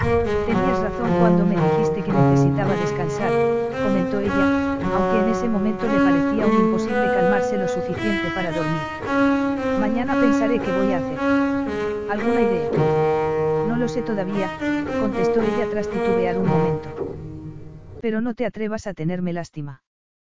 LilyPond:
\new Staff \with { instrumentName = "double bass" } { \time 4/4 \tempo 4 = 113 ais8 gis8 fis4 f4 dis4 | cis4 gis4 ais4 c'4 | cis'4 fis2 cis'4 | a4 b2 e'4 |
dis'4 cis'4 c'4 cis'4 | c'4 cis'4 gis4 ais4 | dis2. dis'8 d'8 | c'8 ais8 gis4 ais4 dis4 | }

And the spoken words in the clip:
Tenías razón cuando me dijiste que necesitaba descansar, comentó ella, aunque en ese momento le parecía un imposible calmarse lo suficiente para dormir. Mañana pensaré qué voy a hacer. ¿Alguna idea? No lo sé todavía, contestó ella tras titubear un momento. Pero no te atrevas a tenerme lástima.